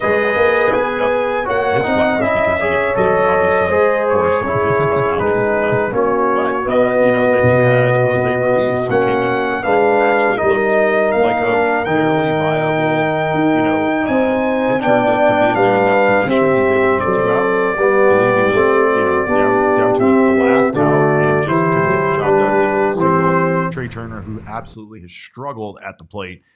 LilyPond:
<<
  \new Staff \with { instrumentName = "trumpet" } { \time 4/4 \tempo 4 = 81 dis''4 gis''4 fis''4 e''4 | dis''4. cis''4. b'4 | cis''4 dis''2. | fis''4 f''4 dis''4 f''4 |
g''2. gis''4 | g''4 f''4 e''4 d''4~ | d''2. e''4 | d''4 c''4 b'4 c''4 | }
  \new Staff \with { instrumentName = "horn" } { \time 4/4 b'2 cis''8 dis''4 cis''8~ | cis''4 c''4 gis'2 | fis'1~ | fis'4 b'4 ais'2~ |
ais'2. c''4 | d''4 b'4 g'4 a'4 | g'4. fis'8 g'2 | fis'4 g'2. | }
  \new Staff \with { instrumentName = "trombone" } { \time 4/4 gis'2 fis'8 dis'8 e'8 gis'8 | a'4 gis'4 e'4 dis'4 | cis'4 b2. | cis'4 d'4 dis'4. d'8 |
dis'1 | d'2 c'2 | b4 c'4 d'4 c'8 b8 | a4 e'4 d'4 c'4 | }
  \new Staff \with { instrumentName = "tuba" } { \time 4/4 gis8 ais8 b4 ais8 c'8 cis'4 | fis4 gis4 cis'4 gis4 | ais4 b4 b,4 b4 | ais4 gis4 g4 ais4 |
dis2 dis'4 c'4 | b4 g4 c'4 fis4 | g4 a4 b4 c'4 | d4 e8 fis8 g4 e4 | }
>>